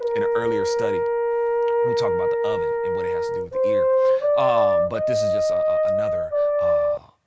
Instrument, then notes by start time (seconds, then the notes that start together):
horn
0.00 A#4
3.51 C5
4.21 D5
4.92 D#5
6.31 D5